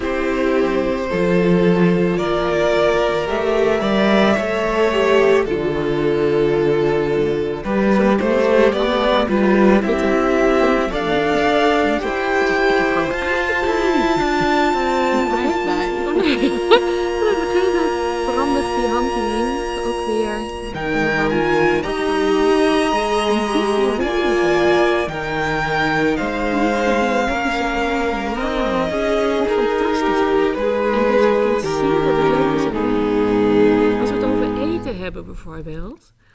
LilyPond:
<<
  \new Staff \with { instrumentName = "violin" } { \time 4/4 \tempo 4 = 55 c''2 d''4 e''4~ | e''4 d''2.~ | d''4 e''4 f''4 g''4 | a''2. ais''4~ |
ais''2. g''8 gis''8 | ais''2 gis''4 g''4 | f''2 dis''4 ais'4 | b'4 ais'4 gis'2 | }
  \new Staff \with { instrumentName = "violin" } { \time 4/4 g'4 a'4 ais'4. d''8 | cis''4 a'2 b'8 c''8 | d''8 b'8 g'4 d''4 c''4~ | c''4 d''2.~ |
d''2. ais'4 | dis''2 d''4 ais'4 | c''4 ais'4. gis'4 g'8 | gis'4 g'4 dis'2 | }
  \new Staff \with { instrumentName = "viola" } { \time 4/4 e'4 f'2 g'8 ais'8 | a'8 g'8 f'2 g'4~ | g'8 f'8 e'4 a'4 g'4 | f'1~ |
f'2. dis'8 f'8 | g'4 gis'8 g'8 f'4 dis'4~ | dis'4 cis'4 dis'2~ | dis'4. cis'8 b2 | }
  \new Staff \with { instrumentName = "cello" } { \time 4/4 c'4 f4 ais4 a8 g8 | a4 d2 g8 a8 | b8 g8 c'4 d'4 e'4 | f'8 e'8 d'8 c'8 ais2~ |
ais2. dis4 | dis'4 gis4 ais4 dis4 | gis4 ais4 c'8 cis'8 dis'4 | gis4 dis4 gis,2 | }
>>